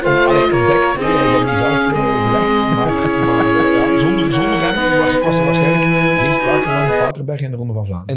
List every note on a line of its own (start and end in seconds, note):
0.00 0.49 A3
0.00 0.94 F4
0.00 0.48 C5
0.00 0.28 F5
0.29 0.51 D#5
0.50 0.96 A#3
0.50 0.97 A#4
0.50 0.99 C#5
0.96 1.42 C4
0.96 1.46 D#4
0.96 4.29 G#4
0.96 1.46 D#5
1.42 1.89 C#4
1.42 1.93 C#4
1.42 1.93 F5
1.93 2.88 G#3
1.93 2.87 C4
1.93 2.88 D#5
2.87 4.30 C#4
2.87 4.76 E4
2.87 4.29 C#5
4.29 4.75 A#3
4.29 4.74 C#5
4.29 5.21 F#5
4.74 5.22 B3
4.74 5.21 D#4
4.74 6.63 B4
5.21 6.40 E4
5.21 7.10 G#5
5.27 6.16 E3
6.16 6.39 E4
6.39 6.63 D#4
6.39 6.64 F#4
6.64 6.86 C#4
6.64 7.11 G#4
6.64 6.89 E5
6.86 7.10 B3
6.86 7.11 D#5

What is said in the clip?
on, allee, ontdekt. hè. Hij heeft hem niet zelf eh, gelegd. Maar, maar eh, ja, zonder, zonder hem was, was er waarschijnlijk geen sprake van de Paterberg in de Ronde van Vlaanderen.